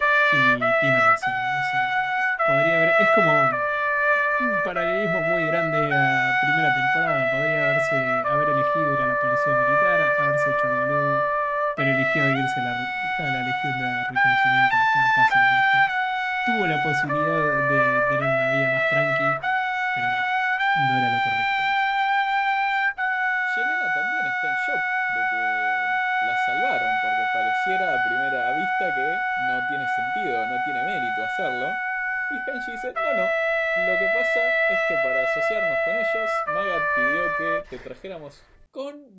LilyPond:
\new Staff \with { instrumentName = "trumpet" } { \time 4/4 \tempo 4 = 51 d''8 e''8 fis''4 e''4 d''4 | e''4 fis''4 e''4 d''4~ | d''2 e''8 fis''4. | g''8 a''8 g''8 fis''4 d''4 e''8~ |
e''8 fis''4 g''2 fis''8~ | fis''1~ | fis''1 | e''2. d''4 | }